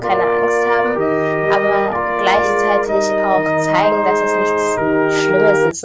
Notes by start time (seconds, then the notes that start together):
0.00 A#3 F4 A#4 D5
0.94 D#3 G4 D#5
1.41 G3
1.90 A#3 F4 D5
2.42 G#3
2.86 G3 D#4 D#5
3.34 D#3
3.81 G#3 G#4 C5
4.77 D#3 G4 A#4
5.23 A#3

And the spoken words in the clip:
keine Angst haben, aber gleichzeitig auch zeigen, dass es nichts Schlimmes ist